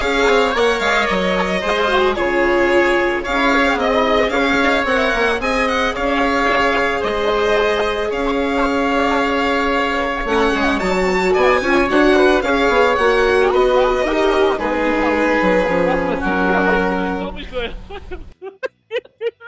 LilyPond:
<<
  \new Staff \with { instrumentName = "violin" } { \time 4/4 \tempo 4 = 111 f''4 fis''8 f''8 dis''2 | cis''2 f''4 dis''4 | f''4 fis''4 gis''8 fis''8 f''4~ | f''4 dis''2 f''4~ |
f''2. fis''4 | a''4 gis''4 fis''4 f''4 | fis''4 dis''2 b'4~ | b'2 ais'2 | }
  \new Staff \with { instrumentName = "oboe" } { \time 4/4 cis''2. c''4 | gis'2 cis''4 dis''4 | cis''2 dis''4 cis''4~ | cis''4 c''2 cis''4~ |
cis''1~ | cis''4 d''8 cis''4 b'8 cis''4~ | cis''4 b'4 ais'4 gis'4~ | gis'2 fis'2 | }
  \new Staff \with { instrumentName = "viola" } { \time 4/4 gis'4 ais'2 gis'8 fis'8 | f'2 gis'2~ | gis'4 ais'4 gis'2~ | gis'1~ |
gis'2. cis'4 | fis'4. f'8 fis'4 gis'4 | fis'2 g'4 dis'4~ | dis'4 cis'2. | }
  \new Staff \with { instrumentName = "bassoon" } { \time 4/4 cis'8 c'8 ais8 gis8 fis4 gis4 | cis2 cis'4 c'4 | cis'4 c'8 ais8 c'4 cis'4 | cis4 gis2 cis'4~ |
cis'2. a8 gis8 | fis4 b8 cis'8 d'4 cis'8 b8 | ais4 b4 dis'4 gis4~ | gis8 fis8 f4 fis2 | }
>>